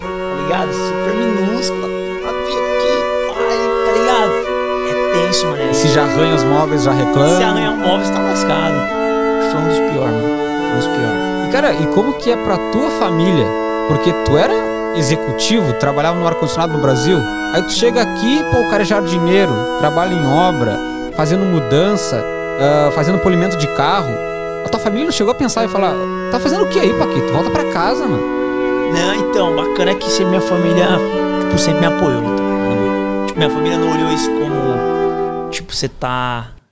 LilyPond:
<<
  \new Staff \with { instrumentName = "violin" } { \time 4/4 \tempo 4 = 54 cis''2 d''4 e''4 | d''4 e''4 fis''4 e''4~ | e''4 fis''2 e''4~ | e''2. fis''4 |
gis''4 fis''2 e''4~ | e''2. cis''4~ | cis''4 b'2 cis''4 | d''4 b'4 a'4 g'4 | }
  \new Staff \with { instrumentName = "violin" } { \time 4/4 ais'2 b'4 cis''4 | b'4 a'8 g'8 fis'4 b'4 | a'2~ a'8 b'8 cis''4~ | cis''2. b'4~ |
b'1~ | b'1 | ais'4 fis'4. gis'8 a'4~ | a'4 g'4 e'2 | }
  \new Staff \with { instrumentName = "clarinet" } { \time 4/4 fis'2. g'4 | fis'4 e'4 d'2 | cis'4 d'2 e'4~ | e'2 a'4 dis'4 |
e'2 dis'4 gis'4~ | gis'2. fis'4 | e'4 d'2 e'4 | d'2 c'4 b4 | }
  \new Staff \with { instrumentName = "bassoon" } { \time 4/4 fis2 b4 ais4 | b4 cis'4 d'4 g4 | a4 d8 e8 fis8 d8 a4~ | a2~ a8 b8 a8 gis8 |
fis8 e8 b4 b,4 e4~ | e2. fis4~ | fis4 b,4 b4 a8 g8 | fis4 g4 a4 e4 | }
>>